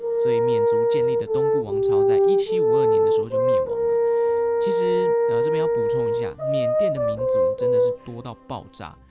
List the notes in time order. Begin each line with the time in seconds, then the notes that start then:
0.00 A#4
1.26 A4
1.67 G4
2.45 A4
3.30 C5
3.66 A#4
6.38 D#5
6.96 D5
7.17 C5
7.58 B4